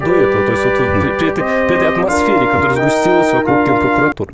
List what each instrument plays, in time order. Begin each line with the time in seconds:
0.00 tuba G3, trombone G4, horn B4, trumpet D5
1.37 tuba C4, horn C5, trumpet D#5
2.06 tuba D4, trombone F4, horn A#4, trumpet F5
2.75 tuba D#4, trombone D#4, trumpet G5
3.44 tuba D4, trombone F4, trumpet F5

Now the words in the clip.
до этого? То есть вот при, при, этой, при этой атмосфере, которая сгустилась вокруг Генпрокуратуры.